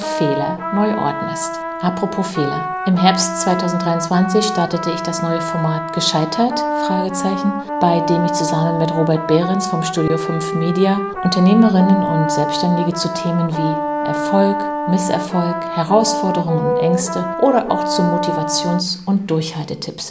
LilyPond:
\new Staff \with { instrumentName = "trombone" } { \time 4/4 \tempo 4 = 102 dis'4 e'2. | fis'4 e'2 fis'4 | e'2. d'4 | cis'4 d'2~ d'8 e'8 |
fis'4 g'2 fis'4 | d'2 e'4 d'4~ | d'2 e'4 d'4 | b4 e'4 d'2 | }